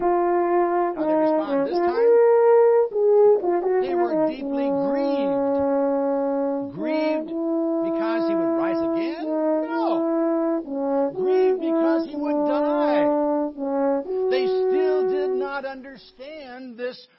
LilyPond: \new Staff \with { instrumentName = "horn" } { \time 4/4 \tempo 4 = 124 f'2 dis'4 cis'8 f'8 | ais'2 gis'4 f'8 fis'8 | f'8 dis'8 cis'2.~ | cis'2 dis'4 e'4~ |
e'2. dis'4 | e'2 cis'4 fis'4 | e'4 d'2. | cis'4 fis'2. | }